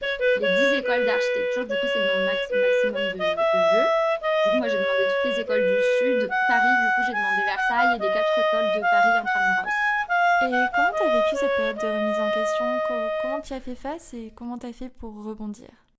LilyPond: \new Staff \with { instrumentName = "clarinet" } { \time 4/4 \tempo 4 = 143 cis''8 b'8 cis''4 b'2 | cis''2 b'4 cis''8 dis''8 | e''2 dis''4 cis''4~ | cis''4 b'2 fis''4~ |
fis''4 gis''4 fis''8 f''8 dis''4~ | dis''4 f''4 fis''4 gis''4 | f''4 fis''8 f''8 dis''4 cis''4 | dis''1 | }